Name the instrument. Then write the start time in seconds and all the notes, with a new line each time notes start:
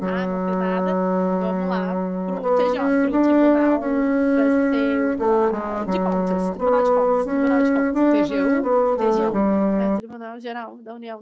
bassoon
0.00 F#3
2.42 B3
2.75 C#4
3.11 D4
3.79 C#4
5.18 A3
5.51 G#3
5.86 F#3
6.58 B3
7.24 C#4
7.93 D4
8.28 C#4
8.62 B3
8.97 A3
9.32 G3